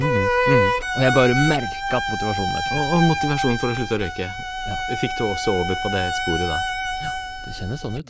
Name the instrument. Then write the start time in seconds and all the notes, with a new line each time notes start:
violin
0.00 B4
0.81 F#5
1.58 G5
3.99 F#5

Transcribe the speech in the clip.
Mm. Mm. Og jeg bare merka at motivasjonen økte. Og, og motivasjonen for å slutte å røyke. Ja. Fikk du også over på det sporet da? Det kjennes sånn ut.